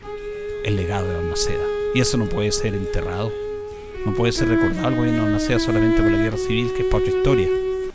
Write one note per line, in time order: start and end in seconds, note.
0.02 3.93 G#4
3.93 4.33 F#4
4.36 4.74 E4
4.74 5.52 D#4
5.52 6.31 E4
6.32 7.89 F#4